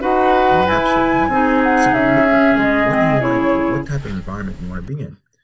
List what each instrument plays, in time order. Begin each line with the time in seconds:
0.00 bassoon D#4, clarinet F#4, oboe B4, flute F#5
0.66 clarinet E4, bassoon E4, flute G#5
1.28 bassoon C4, clarinet D#4, oboe G#4
1.63 flute F#5
1.92 bassoon C#4, flute E5
2.28 clarinet C#4
2.55 bassoon G#3, flute D#5
2.87 clarinet C4
3.20 bassoon C#3, clarinet E4, flute C#5